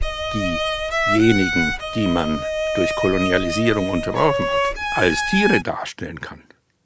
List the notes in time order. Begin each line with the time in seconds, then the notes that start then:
0.01 D#5
0.90 E5
1.19 F#5
1.79 D#5
4.14 C#5
4.76 G#5